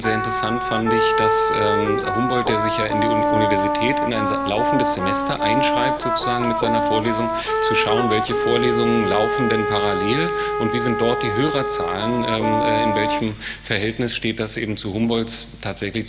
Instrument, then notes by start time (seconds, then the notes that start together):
trombone
0.03 F#4
0.85 A4
1.85 G4
2.05 F#4
2.48 E4
2.88 D4
4.12 C#4
4.56 D4
4.97 C#4
5.37 D4
6.00 E4
6.21 F#4
6.40 E4
6.64 D4
7.03 E4
7.46 A4
7.87 G#4
7.97 F#4
8.29 G#4
11.98 E4
12.41 D4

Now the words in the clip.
Sehr interessant fand ich, dass ähm, Humboldt, der sich ja in die Universität in ein laufendes Semester einschreibt, sozusagen mit seiner Vorlesung, zu schauen, welche Vorlesungen laufen denn parallel und wie sind dort die Hörerzahlen, äh, in welchem Verhältnis steht das eben zu Humboldts tatsächlich